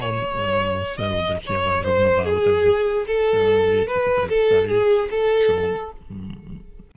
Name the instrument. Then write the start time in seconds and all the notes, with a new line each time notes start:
violin
0.00 C#5
0.97 D#5
1.45 C#5
1.83 C5
2.24 G#4
3.06 A4
3.87 B4
4.29 A4
4.68 G#4
5.10 A4